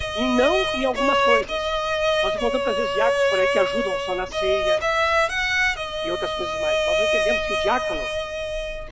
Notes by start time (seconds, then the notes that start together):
0.00 D#5
0.95 C#5
1.48 D#5
2.38 C#5
4.32 D#5
4.81 E5
5.29 F#5
5.76 D#5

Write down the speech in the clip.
E não em algumas coisas. Nós encontramos, às vezes, diáconos por aí que ajudam só na ceia, e outras coisas mais. Mas nós entendemos que o diácono,